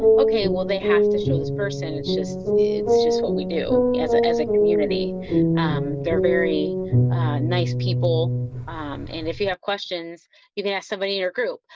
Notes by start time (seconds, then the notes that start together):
0.00 A3
0.42 F#3
0.82 G#3
1.25 C#3
2.06 F#3
2.45 G#3
2.86 A#3
3.26 F#3
3.69 B3
4.07 A#3
4.47 G#3
4.87 F#3
5.30 E3
5.69 C#3
6.10 F#3
6.91 B2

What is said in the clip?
okay well they have to show this person it's just it's just what we do as a as a community um, they're very uh, nice people um, and if you have questions you can ask somebody in your group